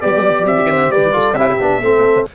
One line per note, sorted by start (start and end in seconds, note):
0.00 0.45 B3
0.00 1.12 G4
0.00 0.45 D5
0.00 0.70 D5
0.45 0.89 C4
0.45 0.91 E5
0.70 0.91 C5
0.89 1.33 G3
0.89 1.14 B4
0.89 1.34 D5
1.12 1.34 F4
1.12 1.36 A4
1.33 1.55 C4
1.33 1.59 E4
1.33 1.81 G4
1.33 2.24 E5
1.59 1.80 B3
1.59 1.82 D4
1.80 2.26 A3
1.80 2.27 C4
1.80 2.27 A4